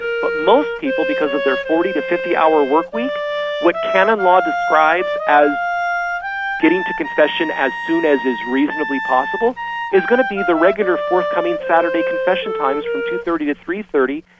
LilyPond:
\new Staff \with { instrumentName = "clarinet" } { \time 4/4 \tempo 4 = 145 ais'2 c''4 cis''4 | c''2. d''4~ | d''4 e''4 f''2 | d''8 dis''8 f''2 g''4 |
a''4 ais''2.~ | ais''4 a''2 ais''4 | g''4 f''8 e''8 d''2 | c''2 a'4 ais'4 | }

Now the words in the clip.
But most people, because of their 40 to 50 hour work week, what canon law describes as getting to confession as soon as is reasonably possible is going to be the regular forthcoming Saturday confession times from 2:30 to 3:30